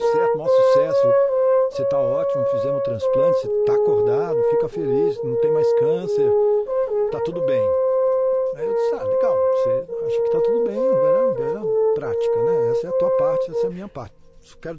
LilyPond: \new Staff \with { instrumentName = "horn" } { \time 4/4 \tempo 4 = 140 ais'4 c''4 cis''4 c''4 | cis''2. c''4 | gis'2 ais'4 gis'4 | ais'2 gis'4. c''8 |
gis'8 ais'8 c''2. | ais'4 c''2 ais'4~ | ais'4 c''4. ais'8 a'4 | ais'2 c''4. ais'8 | }